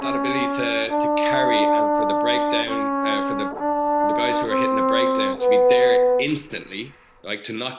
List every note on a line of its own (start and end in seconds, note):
0.00 0.88 C#4
0.88 2.65 D4
2.65 3.55 C#4
3.58 4.47 D4
4.47 5.36 C4
5.36 6.26 B3